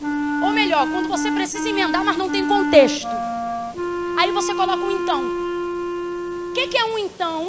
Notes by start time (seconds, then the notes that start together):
0.00 D4
0.74 D#4
1.09 D4
1.52 D#4
2.23 D4
2.99 A#3
3.74 F4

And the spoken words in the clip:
Ou melhor, quando você precisa emendar, mas não tem contexto. Aí você coloca um então. O que, que, é um então?